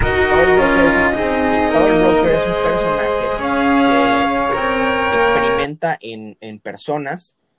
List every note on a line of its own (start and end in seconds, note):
0.00 0.56 D#4
0.00 0.58 F#4
0.00 1.11 A#4
0.00 3.41 D#5
0.56 1.13 C#4
0.56 1.12 F4
1.12 1.74 C4
1.12 2.26 D#4
1.12 1.69 G#4
1.69 2.26 A#3
1.69 2.26 A#4
2.26 3.37 G#3
2.26 4.51 G#4
2.26 3.39 C5
3.37 4.50 C#4
3.37 5.64 C#5
3.37 4.55 F5
4.51 5.11 C4
4.51 5.64 A#4
4.51 5.64 G5
5.11 5.64 A#3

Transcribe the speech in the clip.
Power Broker es un, sí, Power Broker es un personaje que experimenta en, personas,